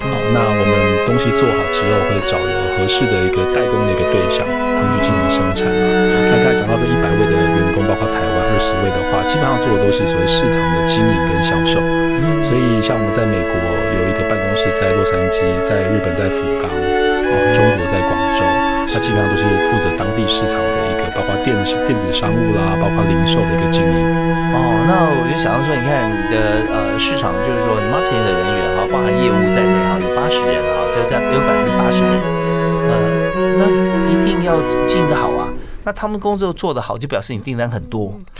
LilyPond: <<
  \new Staff \with { instrumentName = "violin" } { \time 4/4 \tempo 4 = 54 dis''4 e''4 fis''4 dis''4 | e''4 fis''4 gis''4 fis''4~ | fis''4 gis''2 e''4~ | e''2. fis''8 gis''8 |
a''4 gis''4 fis''2 | gis''1~ | gis''4 fis''4 e''4 dis''4 | e''8 dis''8 cis''2 b'4 | }
  \new Staff \with { instrumentName = "violin" } { \time 4/4 c''4 cis''2 b'4~ | b'4 a'4 gis'4 cis''4 | b'2. cis''4~ | cis''2. a'8 b'8 |
cis''4 gis'4 cis''4 b'4~ | b'1 | cis''2 b'8 ais'8 b'4~ | b'2 ais'4 fis'4 | }
  \new Staff \with { instrumentName = "viola" } { \time 4/4 gis'2 fis'2 | b8 cis'8 dis'4 e'2 | dis'4 e'2.~ | e'4 a'4. gis'8 fis'4 |
e'2. dis'4 | e'1~ | e'4 fis'2. | b4 gis'4 fis'8 e'8 dis'4 | }
  \new Staff \with { instrumentName = "cello" } { \time 4/4 gis4 cis'8 b8 ais4 b8 a8 | gis4 fis4 e4 a4 | b4 e2 a4~ | a2 cis'4 d'4 |
cis'4 b4 a4 b4 | e2. e'8 dis'8 | cis'8 b8 ais4 fis4 b8 ais8 | gis8 fis8 e4 fis4 b,4 | }
>>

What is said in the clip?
啊、那我们东西做好之后，会找有合适的一个代工的一个对象，他们去进行生产啦。那刚才讲到这一百位的员工，包括台湾二十位的话，基本上做的都是所谓市场的经营跟销售。嗯所以像我们在美国有一个办公室在洛杉矶，在日本在福冈。啊，中国在广州，那基本上都是负责当地市场的一个，包括电电子商务啦，包括零售的一个经营。哦，那我就想到说，你看你的呃市场，就是说 marketing 的人员哈，包含业务在内哈，有八十人哈，就在有百分之八十的人，呃，那一定要经营的好啊。那他们工作做得好，就表示你订单很多，